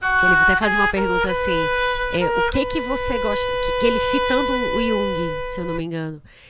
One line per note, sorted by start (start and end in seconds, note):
0.01 0.61 F#4
0.61 0.92 G#4
0.96 1.27 A#4
1.27 2.20 B4
2.20 2.51 A#4
2.52 5.81 B4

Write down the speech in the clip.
Que ele até fazia uma pergunta assim: é, o que que você gosta. Que, que ele citando o Jung, se eu não me engano,